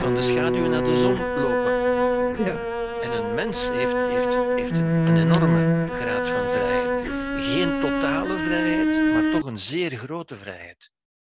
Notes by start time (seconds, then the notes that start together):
0.00 B2
1.18 B3
2.36 A#3
3.53 B3
4.70 E3
5.88 B3
7.06 C#4
8.24 D#4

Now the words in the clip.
van de schaduw naar de zon lopen. Ja. En een mens heeft, heeft, heeft een, een enorme graad van vrijheid. Geen totale vrijheid, maar toch een zeer grote vrijheid.